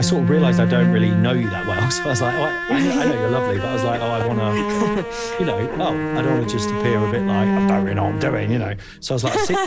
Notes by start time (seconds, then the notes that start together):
0.00 F3
1.42 F4
2.83 B3
3.57 C4
3.96 A#3
4.31 G#3
4.98 A#3
5.75 D#3
6.43 G#3
7.15 G3
7.89 D#3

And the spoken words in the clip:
sort of realized I don't really know you that well, so I was like, oh, I, I, know, I know you're lovely, but I was like, oh, I want to, you know, oh, I don't want to just appear a bit like I don't really know what I'm doing, you know. So I was like, I sit